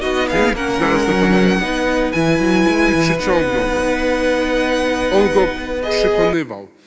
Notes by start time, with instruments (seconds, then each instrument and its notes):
0.00 cello B3, viola D#4, violin F#4 D#5
0.28 violin G#4 F5
0.53 cello A#3, viola C#4, violin A#4 F#5
0.82 cello G#3
1.07 cello F#3
1.59 cello B3, viola D#4, violin B4
2.12 cello E3, viola E4, violin G#5
2.39 cello F#3
2.67 cello G#3
2.94 cello E3
3.18 cello B3, viola D#4, violin F#5
5.82 viola G#4, violin D#5